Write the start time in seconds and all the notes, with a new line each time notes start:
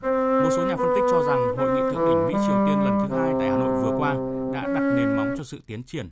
0.02 C4
0.76 B3
1.56 C4
1.93 E3
2.31 G3
3.08 C3
4.60 C#4